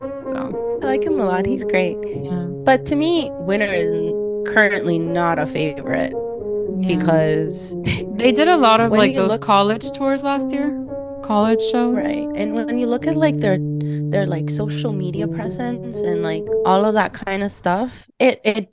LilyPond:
\new Staff \with { instrumentName = "tuba" } { \time 4/4 \tempo 4 = 113 cis'8 c'8 ais8 gis8 g4 gis4 | cis2 cis'4 gis4~ | gis4. cis'8 c'8 cis'8 c'8 ais8 | gis8 fis8 dis8 gis8 fis8 f8 fis8 gis8~ |
gis8 cis2 cis'4 c'8~ | c'8 cis'4 a4 d'4.~ | d'8 d2.~ d8~ | d8 e8 fis4 gis4 a4 | }